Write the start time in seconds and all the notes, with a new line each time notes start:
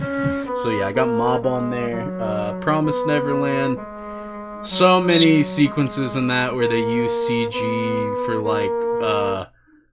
0.00 C#4
0.45 B3
0.94 A#3
1.42 G#3
1.91 F#3
2.81 B3
3.75 G#3
4.70 F#3
5.62 G#3
6.58 A#3
7.51 B3
8.42 A#3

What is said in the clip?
so yeah, I got Mob on there. Uh Promise Neverland. So many sequences in that where they use CG for like uh